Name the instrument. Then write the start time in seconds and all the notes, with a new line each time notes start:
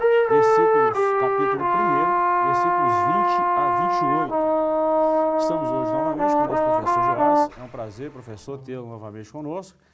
trombone
0.00 A#4
0.28 A4
0.94 G4
1.58 F4
4.29 D#4
6.17 D4
6.50 D#4
6.84 F4
7.17 D4